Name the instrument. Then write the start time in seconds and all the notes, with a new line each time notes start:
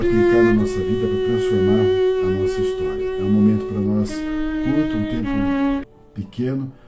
viola
0.01 F4
0.58 F#4
4.08 D#4
5.23 C#4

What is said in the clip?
aplicar na nossa vida, para transformar a nossa história. É um momento para nós curto, um tempo pequeno,